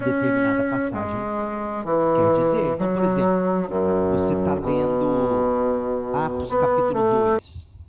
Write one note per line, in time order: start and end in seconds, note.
0.00 0.91 C#4
0.93 1.84 G#3
1.84 2.77 E3
2.79 3.68 F#3
3.68 4.61 F#2
4.62 6.46 B2
6.49 6.93 B3
6.93 7.39 A3